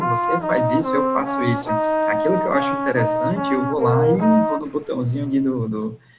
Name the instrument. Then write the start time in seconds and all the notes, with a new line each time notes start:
trombone
0.00 F4
0.41 D#4
0.82 C4
1.23 C#4
1.66 D#4
2.53 C#4
2.94 D#4
3.34 C#4
3.76 A#3
4.19 D#4